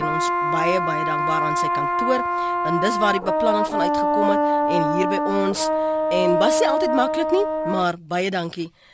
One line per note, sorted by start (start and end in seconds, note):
0.00 3.22 F4
3.25 3.69 D#4
3.69 5.54 D4
5.54 7.84 D#4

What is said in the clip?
En ons baie baie dankbaar aan sy kantoor want dis waar die beplanning van uitgekom het en hier by ons. En was nie altyd maklik nie maar baie dankie